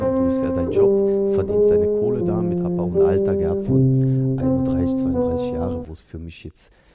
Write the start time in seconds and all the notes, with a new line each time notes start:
0.00 C4
0.74 G3
1.48 G#3
2.19 F3
2.93 G3
3.68 C3
4.40 C4
5.13 B3